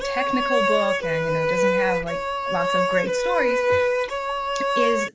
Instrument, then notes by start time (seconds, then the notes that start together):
violin
0.00 C#5
1.01 B4
2.07 C#5
3.06 B4
4.09 C#5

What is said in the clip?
technical book and, you know, doesn't have like lots of great stories, is